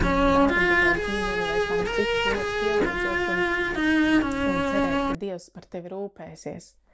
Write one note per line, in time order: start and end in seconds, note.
0.02 0.49 C#4
0.49 0.95 F4
0.95 1.86 G#4
1.86 2.33 A#4
2.34 2.81 G#4
2.84 3.75 F4
3.75 4.21 D#4
4.21 5.15 C#4